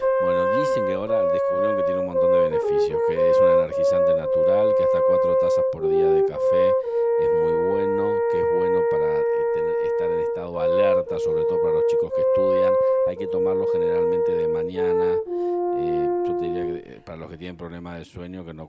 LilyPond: \new Staff \with { instrumentName = "horn" } { \time 4/4 \tempo 4 = 114 c''2 cis''2 | c''8. ais'16 gis'8 ais'8 c''4 cis''4 | c''2. g'4 | c''4 ais'2.~ |
ais'1 | c''4 ais'2 c''4~ | c''4 ais'2. | a'4 f'2. | }